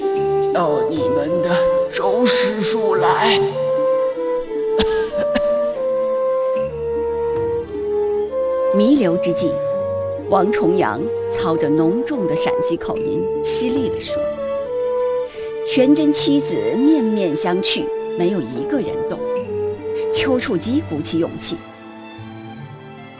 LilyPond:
\new Staff \with { instrumentName = "horn" } { \time 4/4 \tempo 4 = 94 g'4 a'8 b'8 c''4 b'4 | a'4 g'8 c''4 b'8 a'4 | d''4 c''4. ais'4. | gis'4 c''4 cis''2 |
gis'4 ais'2 b'4 | a'2 d''8 cis''8 b'4 | a'1~ | a'4 gis'8 a'8 b'8 gis'8 a'4 | }